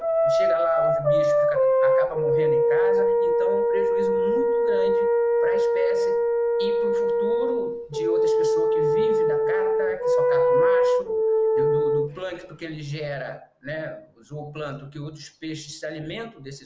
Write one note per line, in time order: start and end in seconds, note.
0.00 1.04 E5
1.04 1.55 D5
1.55 2.07 C5
2.12 7.91 A#4
7.92 9.99 A4
9.99 11.04 B4
11.06 12.11 A4